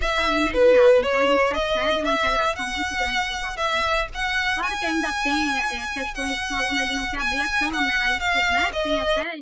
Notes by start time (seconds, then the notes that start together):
0.01 E5
0.53 B4
1.03 C#5
1.53 D#5
2.04 E5
2.55 F#5
3.56 E5
4.14 F#5
4.62 G#5
6.14 F#5
7.19 G#5
7.73 F#5
8.19 F5
8.72 D#5